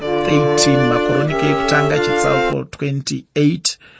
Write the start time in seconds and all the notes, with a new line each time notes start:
0.00 D3 F4 A4 D5
0.64 D4
1.27 C#4 G4 A#4 E5
1.60 A4
1.92 D4 F4 F5
2.27 C4